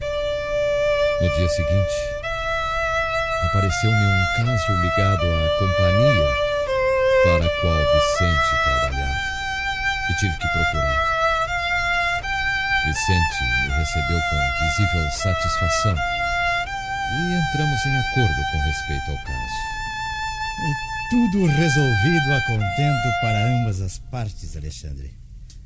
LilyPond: \new Staff \with { instrumentName = "violin" } { \time 4/4 \tempo 4 = 81 d''2. e''4~ | e''4 f''4 e''4 d''4~ | d''4 c''4 d''4 e''4 | g''2 f''8 e''4 f''8~ |
f''8 g''4 a''8 g''8 f''4.~ | f''8 e''4 f''4 g''4.~ | g''2 a''2~ | a''4 g''4. f''4. | }